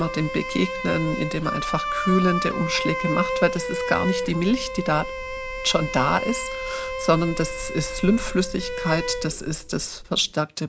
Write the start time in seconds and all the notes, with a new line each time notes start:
0.00 C5
1.44 D5
2.51 C5
3.56 B4
4.31 C5
8.58 B4